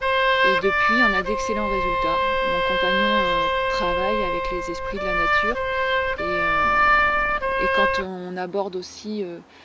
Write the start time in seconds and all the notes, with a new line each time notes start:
0.00 C5
0.62 D5
1.24 C5
4.95 D5
5.54 C5
6.17 D5
7.40 C5